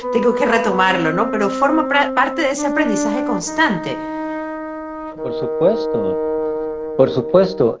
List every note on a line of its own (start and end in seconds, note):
0.00 0.85 B3
0.85 2.56 C4
2.56 3.41 D4
3.45 5.15 D#4
5.15 7.72 D#3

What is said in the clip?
tengo que retomarlo, ¿no? Pero forma parte de ese aprendizaje constante. Por supuesto, por supuesto.